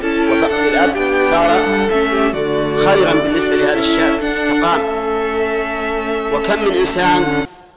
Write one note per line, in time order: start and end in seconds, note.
0.00 0.48 C#4
0.00 0.49 E4
0.00 0.92 A4
0.00 0.25 A5
0.25 0.49 G5
0.48 0.95 D4
0.48 0.72 D4
0.48 0.94 F#5
0.72 0.95 C#4
0.92 1.41 B3
0.92 1.88 D4
0.92 1.39 G4
0.92 1.40 G5
1.41 1.65 A3
1.41 2.10 A4
1.41 1.89 F#5
1.65 1.88 G3
1.89 2.33 A3
1.89 2.34 C#4
1.89 2.33 E5
2.10 2.32 G4
2.32 3.26 D3
2.32 3.28 A3
2.32 3.25 F#4
2.32 3.72 D5
3.28 3.73 D4
3.28 3.73 F#4
3.28 7.45 A4
3.73 4.20 C#4
3.73 4.19 E4
3.73 4.20 E5
4.19 4.66 D4
4.19 4.68 D4
4.19 4.67 F#5
4.69 6.99 A3
4.69 7.00 C#4
4.69 7.01 E5
6.99 7.45 D3
6.99 7.23 D4
6.99 7.45 F#5
7.23 7.45 C#4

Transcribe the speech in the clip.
وفقد الأب صار خيرا بالنسبة لهذا الشاب استقام. وكم من إنسان